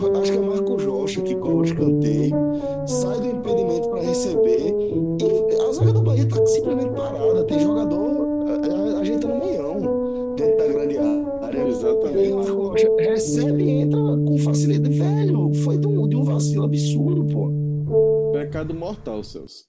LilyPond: \new Staff \with { instrumentName = "tuba" } { \time 4/4 \tempo 4 = 104 g2 fis8 e8 d4 | d'8 cis'8 b4 ais4 b8 a8 | gis8 e8 a4 a,4 a8 b8 | cis'8 a8 d'2. |
cis'4 b4 a4 d'8 cis'8 | b8 a8 g4 a4 d4~ | d1~ | d2. a4 | }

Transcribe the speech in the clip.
acho que é Marco Rocha que cobra escanteio, sai do impedimento para receber. E a zaga do Bahia tá simplesmente parada. Tem jogador ajeitando meião dentro da grande área. Exatamente. E aí, Marco Rocha recebe e entra com facilidade. Velho, foi de um, de um vacilo absurdo, pô pecado mortal, Celso.